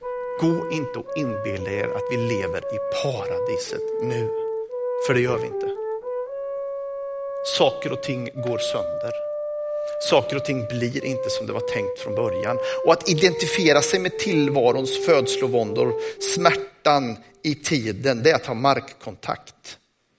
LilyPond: \new Staff \with { instrumentName = "horn" } { \time 4/4 \tempo 4 = 115 b'2 cis''4 b'4~ | b'4 cis''4 b'4 a'4~ | a'4 b'4 a'8 g'8 a'8 b'8 | cis''1 |
d''1~ | d''4 c''4 b'4 c''4~ | c''4 ais'2 a'4 | g'2 a'4 g'4 | }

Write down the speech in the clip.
gå inte och inbilla er att vi lever i paradiset nu. För det gör vi inte. Saker och ting går sönder. Saker och ting blir inte som det var tänkt från början. Och att identifiera sig med tillvarons födslovåndor, smärtan i tiden, det är att ha markkontakt